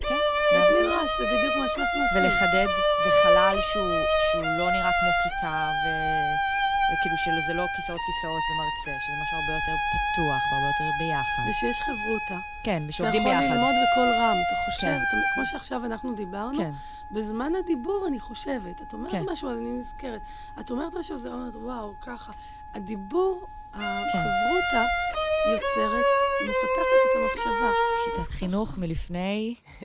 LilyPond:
\new Staff \with { instrumentName = "violin" } { \time 4/4 \tempo 4 = 68 d''4 dis''4 f''4 d''4 | dis''4 f''4 g''2~ | g''4 ais''4 gis''2~ | gis''2~ gis''8. f''4~ f''16~ |
f''8. g''4 gis''2~ gis''16~ | gis''1~ | gis''2. f''4~ | f''8 dis''8 cis''4 c''4 ais'4 | }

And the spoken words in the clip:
כן. בית מדרש, זה בדיוק מה שאנחנו עושים. ולחדד, וחלל שהוא, שהוא לא נראה כמו כיתה, ו... וכאילו שזה לא כיסאות כיסאות ומרצה, שזה משהו הרבה יותר פתוח והרבה יותר ביחד. ושיש חברותה. כן, אתה ושעובדים יכול ביחד. ללמוד בקול רם, אתה חושב, כן. אתה, כמו שעכשיו אנחנו דיברנו, כן, בזמן הדיבור אני חושבת. את אומרת כן. משהו, אני נזכרת. את אומרת משהו, אז אני אומרת, וואו, ככה. הדיבור, כן. החברותה, יוצרת, מפתחת את המחשבה. שיטת חינוך מלפני...